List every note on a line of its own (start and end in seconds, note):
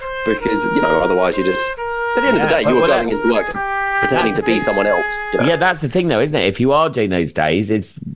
0.00 0.40 C5
0.40 1.29 A#4
1.32 1.76 C5
1.77 2.62 A#4
2.62 3.06 C5
3.10 3.32 A#4
3.33 3.54 G#4
3.54 4.41 G4
4.41 5.74 G#4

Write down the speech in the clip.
because you know otherwise you just at the end of the day but- you are well, going that- into work. pretending to be someone else. You know? Yeah, that's the thing, though, isn't it? If you are doing those days, it's